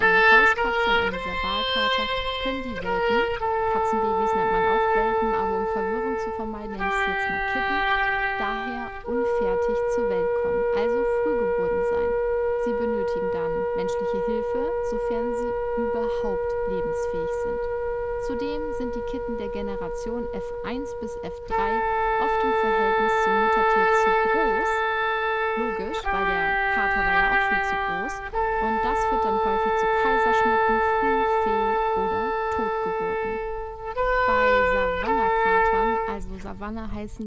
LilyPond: \new Staff \with { instrumentName = "oboe" } { \time 4/4 \tempo 4 = 53 a'8 ais'8 c''4. ais'8 a'4~ | a'2 g'2 | ais'1~ | ais'1~ |
ais'2. a'4~ | a'2. g'4~ | g'4 a'2.~ | a'2 b'4 a'4 | }